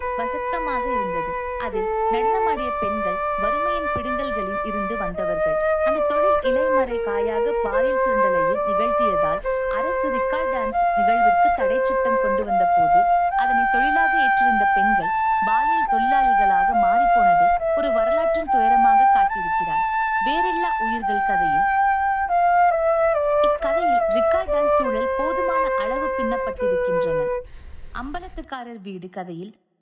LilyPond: \new Staff \with { instrumentName = "flute" } { \time 4/4 \tempo 4 = 70 b'2 a'4 d''4~ | d''2 dis''4 d''8 c''8 | ais'4 c''4 d''4 c''4~ | c''8 f''4 c''4 f''4 g''8~ |
g''4. a''4 g''4 f''8~ | f''8 e''4 g''4 a''4.~ | a''8 g''4. f''8 e''8 d''8 e''16 f''16 | e''8 d''8 c''2 b'4 | }